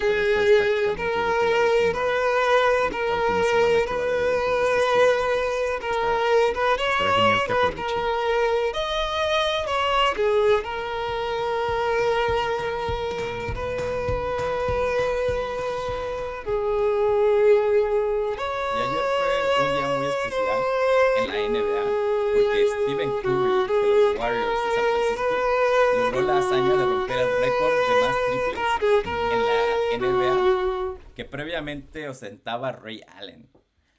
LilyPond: \new Staff \with { instrumentName = "violin" } { \time 4/4 \tempo 4 = 62 gis'4 ais'4 b'4 ais'4 | b'2 ais'8. b'16 cis''8. b'16 | ais'4 dis''4 cis''8 gis'8 ais'4~ | ais'2 b'2~ |
b'4 gis'2 cis''4~ | cis''4 c''4 gis'2 | fis'8 gis'8 ais'4 b'4 fis'4 | b'4. ais'16 gis'16 ais'4 fis'4 | }